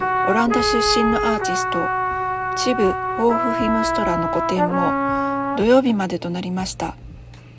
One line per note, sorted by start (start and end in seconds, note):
0.00 0.46 F#4
0.50 1.40 G#4
1.40 3.27 F#4
3.29 4.56 E4
4.56 4.68 D4
4.69 5.63 C#4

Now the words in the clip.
オランダ出身のアーティストチブ・ホーフ・フィムストラの個展も土曜日までとなりました。